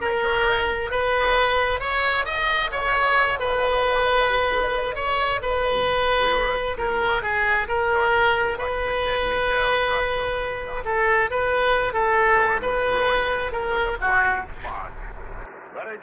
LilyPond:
\new Staff \with { instrumentName = "oboe" } { \time 4/4 \tempo 4 = 133 ais'2 b'2 | cis''4 dis''4 cis''4. b'8~ | b'2. cis''4 | b'2. ais'4 |
gis'4 ais'2 b'4~ | b'1 | a'4 b'4. a'4. | b'2 ais'4 fis'4 | }